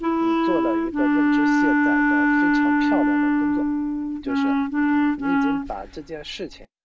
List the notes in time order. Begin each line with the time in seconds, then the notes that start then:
0.00 E4
0.91 D4
4.22 C#4
4.69 D4
5.16 C#4